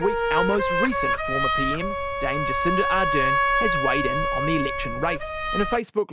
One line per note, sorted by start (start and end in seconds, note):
0.00 0.58 A#4
0.58 0.87 C5
0.90 1.17 C#5
1.17 1.76 D#5
1.79 5.19 C#5
5.19 5.78 D#5